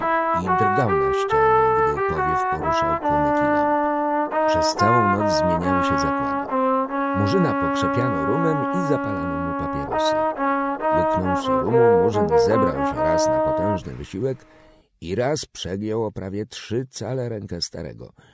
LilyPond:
\new Staff \with { instrumentName = "trombone" } { \time 4/4 \tempo 4 = 139 e'4 fis'4 g'4 a'4~ | a'8 g'8 fis'4 e'4 d'4~ | d'2 dis'4 f'4 | dis'4 cis'2 c'4 |
cis'1~ | cis'2. dis'4 | cis'4 dis'4 cis'8 c'8 ais4 | gis8 ais8 c'8 cis'8 dis'2 | }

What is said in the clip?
i drgał na ścianie, gdy powiew poruszał płomyki lamp. Przez całą noc zmieniały się zakłady. Murzyna pokrzepiano rumem i zapalano mu papierosy. Łyknąwszy rumu, Murzyn zebrał się raz na potężny wysiłek i raz przegiął o prawie trzy cale rękę starego—